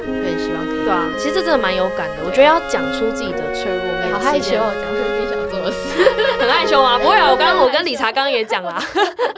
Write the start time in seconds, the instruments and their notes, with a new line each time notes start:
0.00 tuba C4, cello D#4, horn G#4, oboe D#5
0.57 horn A#4
1.10 tuba G#3, cello G#4, horn C5
2.16 tuba C#4, horn C#5, oboe F5
2.75 tuba C4
3.30 tuba A#3, cello F#4, oboe F#5
4.37 tuba G#3, cello G#4, oboe F5
5.47 tuba F#3, cello A#4, oboe D#5
6.56 tuba G#3, cello G#4, horn C5
7.10 cello F#4